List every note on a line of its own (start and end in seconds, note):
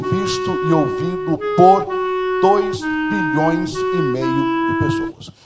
0.00 1.38 F#4
1.38 1.84 G#4
1.86 2.77 F#4
2.77 3.70 D#4
3.71 4.17 F#4
4.17 5.10 E4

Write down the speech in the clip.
visto e ouvido por 2 bilhões e meio de pessoas.